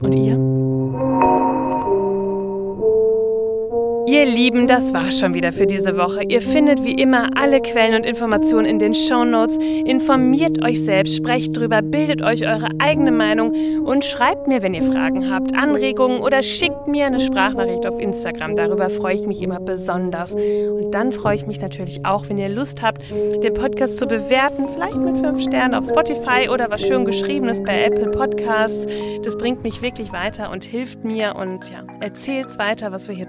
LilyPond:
\new Staff \with { instrumentName = "tuba" } { \time 4/4 \tempo 4 = 65 c4 c'4 g4 a4 | ais4 c'4 g4 c'4 | ais4 dis'2 dis4~ | dis2 dis'4 cis'4 |
c'4 gis4 cis'8 c'8 ais4 | gis4 fis4 gis4 cis4~ | cis4 gis4 cis'4 c'4 | ais8 gis8 g4 gis2 | }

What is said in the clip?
Und ihr? Ihr Lieben, das war schon wieder für diese Woche. Ihr findet wie immer alle Quellen und Informationen in den Show Notes. Informiert euch selbst, sprecht drüber, bildet euch eure eigene Meinung und schreibt mir, wenn ihr Fragen habt, Anregungen oder schickt mir eine Sprachnachricht auf Instagram. Darüber freue ich mich immer besonders. Und dann freue ich mich natürlich auch, wenn ihr Lust habt, den Podcast zu bewerten, vielleicht mit fünf Sternen auf Spotify oder was schön geschriebenes bei Apple Podcasts. Das bringt mich wirklich weiter und hilft mir und ja, erzählt's weiter, was wir hier